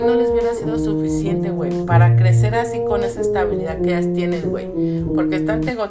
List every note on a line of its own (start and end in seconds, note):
0.00 0.61 A#3
0.61 1.24 D#3
1.25 1.88 F3
1.89 2.51 A#2
2.51 3.14 A#3
3.17 3.49 G#3
3.49 3.77 F#3
3.77 4.40 F3
4.43 4.73 F#3
4.73 5.05 E3
5.06 5.69 D#3